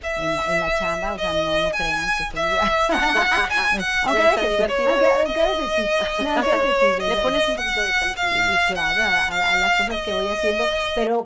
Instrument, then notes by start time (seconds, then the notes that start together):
violin
0.03 E5
1.17 D#5
1.73 G#5
2.36 E5
2.91 F#5
3.49 G#5
3.79 F#5
4.07 E5
4.36 D#5
4.68 C#5
5.25 D#5
6.41 C#5
6.99 D#5
7.57 F#5
8.16 F5
8.75 F#5
9.30 F5
9.91 D#5